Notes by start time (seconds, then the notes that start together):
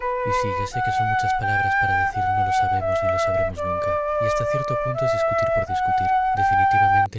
0.00 B4
0.71 F#5
1.41 G5
2.12 F#5
2.79 E5
3.56 D5
4.94 E5
5.66 F#5
6.35 G5